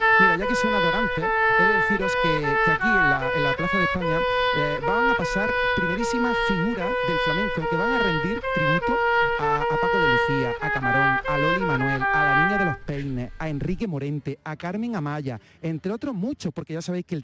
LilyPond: \new Staff \with { instrumentName = "oboe" } { \time 4/4 \tempo 4 = 150 a'4 b'2 a'4~ | a'4 b'4 a'4 fis'4 | b'4 cis''4 b'2 | ais'4 b'2 ais'4~ |
ais'4 b'2 ais'4~ | ais'4 c''4 ais'4. a'8 | ais'2~ ais'8 gis'8 g'4 | c''4 ais'8 gis'8 g'2 | }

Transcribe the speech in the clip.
Mira, ya que suena Dorante, he de deciros que, que aquí en la, en la Plaza de España eh, van a pasar primerísimas figuras del flamenco que van a rendir tributo a, a Paco de Lucía, a Camarón, a Loli Manuel, a la Niña de los Peines, a Enrique Morente, a Carmen Amaya, entre otros muchos, porque ya sabéis que el